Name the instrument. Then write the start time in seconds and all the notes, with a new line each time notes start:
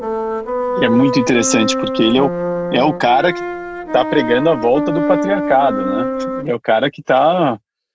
bassoon
0.00 A3
0.45 B3
1.33 C4
2.16 F3
3.00 F4
3.86 D#4
4.73 D4
5.57 C4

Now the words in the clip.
É muito interessante, porque ele é o, é o cara que está pregando a volta do patriarcado, né? Ele é o cara que está